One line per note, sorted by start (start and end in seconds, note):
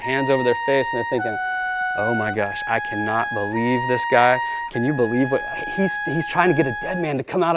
0.00 1.18 A#5
1.18 2.35 F#5
2.36 3.52 G#5
3.52 4.70 A#5
4.72 7.06 G#5